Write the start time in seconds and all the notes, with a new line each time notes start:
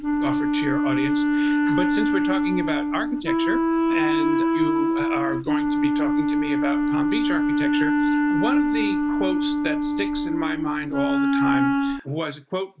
0.00 D4
3.23 E4
5.44 D4
10.89 C#4